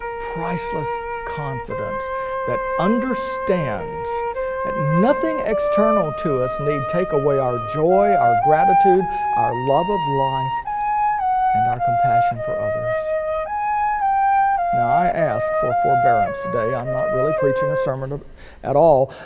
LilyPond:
\new Staff \with { instrumentName = "flute" } { \time 4/4 \tempo 4 = 107 ais'2. c''4~ | c''2~ c''8. ais'4 c''16~ | c''4.~ c''16 d''4 dis''4~ dis''16~ | dis''2 f''4 g''4 |
gis''4 ais''2 gis''4 | fis''4 f''4 dis''2 | gis''4 g''4 f''4 dis''4 | f''4 cis''4 dis''4 c''4 | }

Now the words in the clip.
priceless confidence that understands that nothing external to us need take away our joy, our gratitude, our love of life, and our compassion for others. Now, I ask for forbearance today. I'm not really preaching a sermon at all.